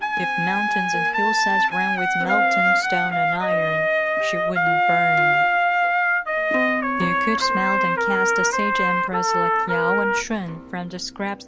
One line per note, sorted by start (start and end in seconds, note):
0.00 1.13 G#5
1.13 1.70 A5
1.71 1.97 G#5
1.97 2.26 F#5
2.28 2.82 F5
2.82 3.11 F#5
3.11 3.39 F5
3.40 4.54 D#5
4.54 6.25 F5
6.25 6.81 D#5
6.81 7.38 C#5
7.40 7.97 C5
7.97 8.52 A#4
8.52 9.09 C5
9.12 9.68 A4
9.68 10.25 A#4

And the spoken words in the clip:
if mountains and hillsides ran with molten stone and iron, she wouldn't burn. You could smelt and cast the sage emperors like Yao and Shun from the scraps